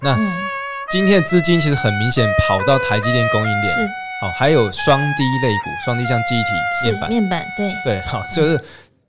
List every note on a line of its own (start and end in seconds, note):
0.01 0.87 C#5
0.87 1.29 D#5
1.29 1.72 E5
1.72 2.15 F#5
2.15 2.59 D#5
2.59 3.02 B4
3.02 3.43 D#5
3.43 3.86 F5
3.86 4.72 F#5
4.77 5.19 G#5
5.19 5.62 A#5
5.63 5.83 G#5
5.83 6.04 F#5
6.04 6.90 F5
6.90 8.63 F#5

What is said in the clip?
那今天的资金其实很明显跑到台积电供应链是。好，还有双低类股，双低像记忆体面板，面板对。对，好，就是